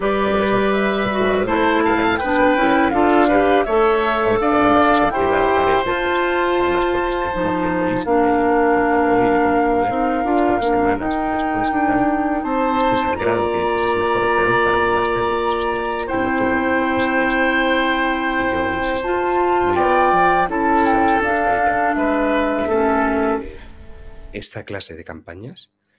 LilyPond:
<<
  \new Staff \with { instrumentName = "flute" } { \time 4/4 \tempo 4 = 82 d''4 e''4 a''4 g''4 | f''4 e''4 f''4 g''4 | a''2. f''4~ | f''2. g''4~ |
g''4 a''4 ais''2~ | ais''2 g''2~ | g''2 a''4 g''4 | a''8 g''8 f''4 e''2 | }
  \new Staff \with { instrumentName = "oboe" } { \time 4/4 b'2 c''8 f''8 b'4 | a'8 b'8 cis''4 d''4 c''4~ | c''2. ais'4~ | ais'1~ |
ais'4 c''4 d''2~ | d''2 c''2~ | c''2. d''4 | a'2 b'4 a'4 | }
  \new Staff \with { instrumentName = "clarinet" } { \time 4/4 g'4. fis'8 e'4 d'8 e'8 | f'8 g'8 a'2 g'4 | f'2 dis'4 d'4~ | d'4. dis'8 f'8 d'8 dis'4~ |
dis'2 f'2~ | f'2 e'2~ | e'2 f'2 | e'4 d'2 cis'4 | }
  \new Staff \with { instrumentName = "bassoon" } { \time 4/4 g2 a4 b8 cis'8 | d'4 a4 d'4 e'4 | f'2 f4 ais4~ | ais4. c'8 d'8 ais8 dis'4 |
d'4 c'4 ais2~ | ais2 c'2~ | c'2 f'4 b8 f8 | cis'4 d'4 gis4 a4 | }
>>